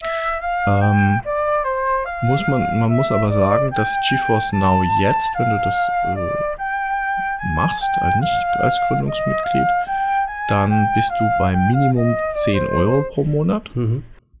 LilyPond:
\new Staff \with { instrumentName = "flute" } { \time 4/4 \tempo 4 = 146 e''4 f''4 g''4 d''4 | c''4 f''2 e''4 | d''4 g''2 a''4~ | a''4 f''2 d''4 |
g''2 gis''4 g''4 | f''2 dis''4 f''4 | g''4 gis''4 g''4 f''4 | g''8 f''8 dis''4 d''8 c''4. | }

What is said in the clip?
Ähm, muss man, man muss aber sagen, dass GeForce Now jetzt, wenn du das äh, machst, also nicht als Gründungsmitglied, dann bist du bei Minimum 10 Euro pro Monat. Mhm.